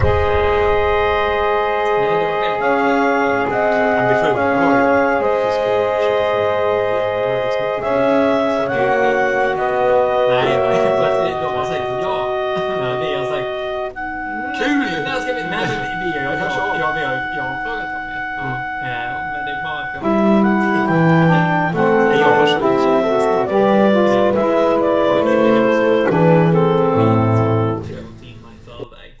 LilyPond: <<
  \new Staff \with { instrumentName = "clarinet" } { \time 4/4 \tempo 4 = 69 dis''2. f''4 | fis''4 f''4 dis''2~ | dis''4 e''4 fis''4 dis''4 | e''4 dis''2. |
fis''1~ | fis''2. e''8 fis''8 | g''4 fis''4 e''4 d''4 | e''8 d''8 c''4 b'8 a'4. | }
  \new Staff \with { instrumentName = "horn" } { \time 4/4 c''2. cis''4 | dis''4 cis''4 c''2~ | c''4 cis''2 b'4 | cis''4 b'2.~ |
b'1~ | b'1~ | b'4 a'4 g'8 a'8 b'4~ | b'4. a'8 gis'4 e'4 | }
  \new Staff \with { instrumentName = "saxophone" } { \time 4/4 gis'1~ | gis'1~ | gis'2 fis'2~ | fis'1 |
dis'1~ | dis'2. e'4~ | e'8 d'8 c'8 d'8 e'8 fis'8 g'8 f'8 | e'2 d'8 c'4. | }
  \new Staff \with { instrumentName = "double bass" } { \time 4/4 gis2. cis'4 | c'4 cis'4 gis2~ | gis4 cis'4 ais4 b4 | ais4 b2.~ |
b1~ | b2. g4 | e4 a8 b8 c'4 g4 | gis4 a4 e4 a,4 | }
>>